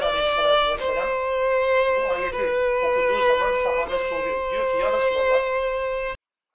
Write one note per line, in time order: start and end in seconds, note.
0.00 0.77 D5
0.79 2.32 C5
2.32 3.86 B4
3.87 6.15 C5